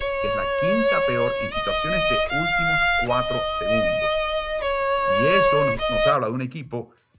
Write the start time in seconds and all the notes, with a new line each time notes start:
0.00 C#5
1.51 D#5
2.29 F5
3.09 D#5
4.61 C#5
5.79 D#5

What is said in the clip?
que es la quinta peor en situaciones de últimos cuatro segundos. Y eso nos, habla de un equipo